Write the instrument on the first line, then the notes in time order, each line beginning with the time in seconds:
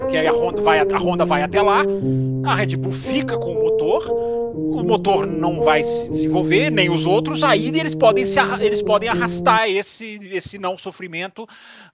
tuba
0.00 C4
0.25 A#3
0.51 G#3
0.75 G3
0.99 F3
1.52 G3
2.00 C3
3.05 C4
3.28 A#3
3.53 A3
4.06 A#3
4.53 D#3
4.78 F3
5.05 G3
5.28 D#3
5.57 A#3
6.09 D#3
8.08 G3
8.58 G#3
8.83 F#3
9.11 F3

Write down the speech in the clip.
Que aí a Honda vai, a Honda vai até lá, a Red Bull fica com o motor, o motor não vai se desenvolver, nem os outros, aí eles podem, se, eles podem arrastar esse, esse não sofrimento